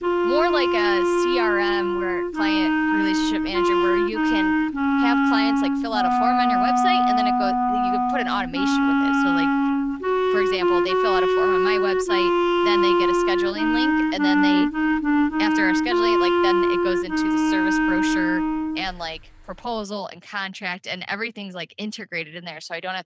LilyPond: \new Staff \with { instrumentName = "clarinet" } { \time 4/4 \tempo 4 = 102 f'1 | dis'2 f'4 dis'4 | cis'2 b2~ | b2~ b8 cis'4.~ |
cis'4 fis'4 f'8 fis'4.~ | fis'8 f'2~ f'8 dis'4 | d'4 dis'8 d'8 dis'4 f'4~ | f'4 dis'2. | }